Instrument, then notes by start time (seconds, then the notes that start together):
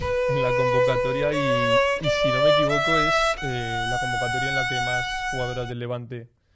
violin
0.01 B4
1.32 C#5
2.03 D5
2.69 E5
3.37 F#5